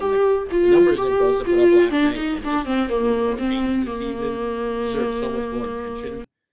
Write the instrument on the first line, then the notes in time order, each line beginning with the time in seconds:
viola
0.00 G4
0.51 F4
0.96 G4
1.45 F4
1.90 D4
2.14 D#4
2.44 D4
2.65 C4
2.89 A#3
3.38 C4
3.86 A#3